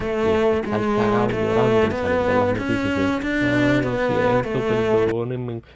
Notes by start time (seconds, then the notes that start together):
0.00 A3
0.65 G#3
1.31 A3
1.91 B3
2.57 C#4
3.21 D4
3.83 B3
4.44 A3